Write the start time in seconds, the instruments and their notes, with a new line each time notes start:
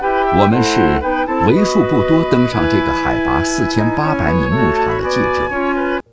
0.00 bassoon E4, clarinet G4, oboe B4, flute G5
0.25 oboe E5
0.50 bassoon A3, clarinet E4, oboe C5, flute F#5
1.00 bassoon B3, clarinet D#4, oboe B4, flute G5
1.25 bassoon C4, clarinet E4, oboe A4, flute A5
1.48 bassoon B3, clarinet F#4, oboe B4, flute D#5
2.52 bassoon E3, clarinet E4, flute G#5
3.02 bassoon E4
3.74 bassoon D#4
4.02 bassoon C#4, oboe C#5
4.24 bassoon B3
4.49 bassoon A3, clarinet F#4, flute A5
4.87 flute B5
5.01 bassoon B3, oboe D5, flute G#5
5.49 bassoon C#4, clarinet F4, oboe C#5
5.76 oboe B4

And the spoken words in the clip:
我们是为数不多登上这个海拔四千八百米牧场的记者。